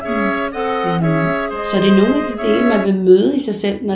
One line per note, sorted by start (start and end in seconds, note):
0.00 0.53 C#4
0.00 0.52 G#4
0.00 0.51 C#5
0.00 0.50 E5
0.51 1.01 C4
0.51 1.01 A4
0.51 1.01 D#5
0.51 1.01 F#5
1.01 1.51 C#4
1.01 2.87 G#4
1.01 1.49 C#5
1.01 1.51 E5
1.49 2.38 G#3
1.49 2.36 C5
1.49 2.37 D#5
2.37 2.87 C#4
2.37 2.87 C#5
2.37 2.86 E5